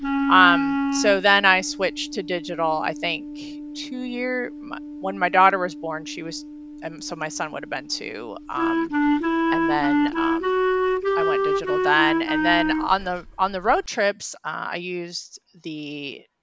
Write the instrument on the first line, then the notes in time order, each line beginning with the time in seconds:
clarinet
0.00 C#4
1.20 D4
8.56 E4
8.89 D4
9.20 E4
9.79 D4
10.12 E4
10.40 F#4
11.01 G4
11.63 F#4
11.94 E4
12.24 D#4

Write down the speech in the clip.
Um, so then I switched to digital, I think two year when my daughter was born, she was, um, so my son would have been two. Um, and then um, I went digital then. And then on the on the road trips, uh, I used the